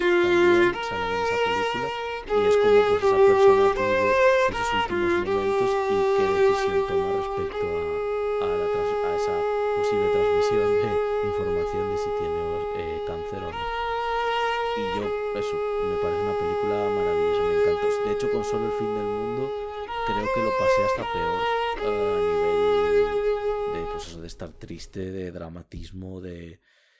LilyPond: \new Staff \with { instrumentName = "violin" } { \time 4/4 \tempo 4 = 80 f'4 ais'2 gis'4 | g'4 c''4 ais'8 f'8 g'4~ | g'2 gis'2~ | gis'1~ |
gis'2 ais'2 | gis'1~ | gis'2~ gis'8 ais'8 c''4 | ais'4 gis'2. | }